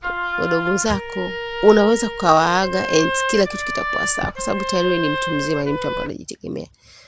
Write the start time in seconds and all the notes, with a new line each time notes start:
0.02 F4
0.86 A#4
2.61 C5
3.44 D5
4.35 C5
5.65 B4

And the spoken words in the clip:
wadogo zako unaweza ukawaaga and kila kitu kitakuwa sawa, kwa sababu tayari wewe ni mtu mzima, ni mtu ambaye anajitegemea.